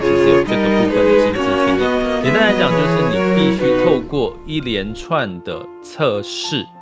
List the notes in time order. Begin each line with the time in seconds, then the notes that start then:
0.00 C#3 F4 G#4 C#5
0.45 G3 D#4 A#4 D#5
0.89 G#3 G#4 B4
1.33 A#3 C#4 F#4 C#5
1.78 B3 D#5
2.01 A#3
2.23 G#3 B4 E5
2.45 F#3 D#5
2.68 E3 G#4 C#5
3.12 F#3 F#4 A#4
3.36 E4
3.58 B2 D#4 F#4 B4